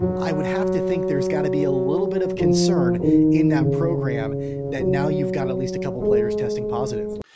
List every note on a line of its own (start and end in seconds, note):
0.00 2.38 F#3
2.38 2.98 F3
3.02 3.59 D#3
3.59 4.79 C#3
4.80 6.00 F#3
6.00 7.20 G#3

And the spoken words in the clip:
I would have to think there's got to be a little bit of concern in that program that now you've got at least a couple players testing positive.